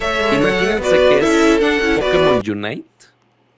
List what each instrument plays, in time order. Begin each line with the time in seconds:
0.00 cello A3, viola A4, violin C#5 E5
0.19 cello G#3
0.40 cello F#3, violin F#5
0.59 cello A3
0.77 cello B3, viola F#4, violin B4 D5
1.19 cello C#4, viola E4, violin A4 E5
1.60 viola D4, cello D4, violin F#5
1.80 cello C#4, viola E4
1.99 cello B3, viola F#4, violin B4 D5